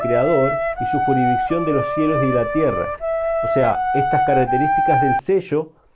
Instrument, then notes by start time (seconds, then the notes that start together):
flute
0.00 E5
0.75 F#5
1.48 D5
2.99 E5
3.71 F#5
4.45 G5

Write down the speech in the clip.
creador y su jurisdicción de los cielos y de la tierra. O sea, estas características del sello